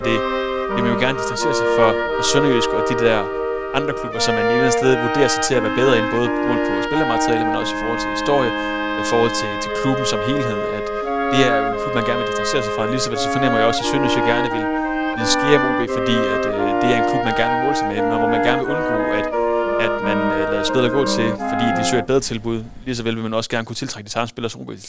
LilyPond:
<<
  \new Staff \with { instrumentName = "flute" } { \time 4/4 \tempo 4 = 87 dis''2 d''4 dis''4~ | dis''2 f''4 g''4 | gis''2 g''4 gis''4~ | gis''2 dis''2 |
f''4 dis''2 f''4 | gis''4 g''2 dis''4 | f''4 g''4 f''4 dis''4 | d''4 dis''4 c''4 f''4 | }
  \new Staff \with { instrumentName = "oboe" } { \time 4/4 c''4 ais'2.~ | ais'2 d''4 dis''4 | c''4 ais'2 c''4~ | c''1 |
cis''4 c''2 cis''4 | ais'4. c''8 d''4 c''4 | ais'2~ ais'8 gis'8 fis'8 gis'8 | ais'2. gis'4 | }
  \new Staff \with { instrumentName = "clarinet" } { \time 4/4 g'2 f'4 g'4~ | g'2 ais'2 | dis'4 f'4 dis'2~ | dis'2 gis'2~ |
gis'1 | f'4 dis'4 d'4 g'4 | f'4 dis'4 d'4 dis'4 | f'4 dis'2 c'4 | }
  \new Staff \with { instrumentName = "bassoon" } { \time 4/4 c'4 g8 gis8 ais4 dis4~ | dis2 ais4 dis'4 | c'4 d'4 dis'4 gis4~ | gis1 |
cis'4 gis2 cis'4 | d'4 dis'4 b4 c'4 | d'4 dis'4 ais4 b4 | ais8 gis8 g8 dis8 gis8 g8 gis8 f8 | }
>>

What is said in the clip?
det, vil man jo gerne distancere sig for, for Sønderjysk og de der andre klubber, som man i den sted vurderer sig til at være bedre end både mål på spillermateriale, men også i forhold til historie og i forhold til, til klubben som helhed, at det er jo en klub, man gerne vil distancere sig fra. Lige så fornemmer jeg også, at Sønderjysk gerne vil, vide skære om OB, fordi at, øh, det er en klub, man gerne vil måle sig med, men hvor man gerne vil undgå, at at man øh, lader spillere gå til, fordi de søger et bedre tilbud. Lige så vel vil man også gerne kunne tiltrække de samme spillere, som OB